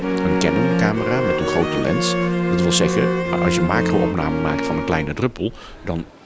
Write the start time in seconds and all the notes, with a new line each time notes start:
0.00 F#3 A#3 C#4 A#4
0.51 F3
0.93 D#3 F#4 C5
1.40 C#5
1.62 D#5
1.83 F3 F4 C#5
2.30 C5
2.78 F#4
3.24 F2 F4
3.69 A3 D#4
4.16 A#2 A#3 C#4 A#4